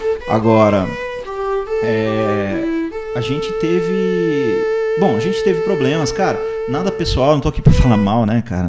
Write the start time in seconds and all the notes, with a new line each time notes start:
0.00 A4
0.20 B4
0.43 C5
0.82 B4
1.25 G4
1.66 A4
2.05 G4
2.49 E4
2.91 A4
7.68 B4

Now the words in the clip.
Agora, é, a gente teve. Bom, a gente teve problemas, cara. Nada pessoal, não tô aqui para falar mal, né, cara?